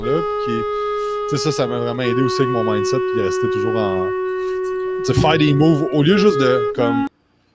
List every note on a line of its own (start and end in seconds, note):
0.01 2.00 G#4
2.00 6.04 F#4
6.06 6.74 G#4
6.74 7.07 C#4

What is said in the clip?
là, puis qui. Tu sais, ça, ça m'a vraiment aidé aussi avec mon mindset, puis de rester toujours en. Tu sais, faire des moves, au lieu juste de, comme.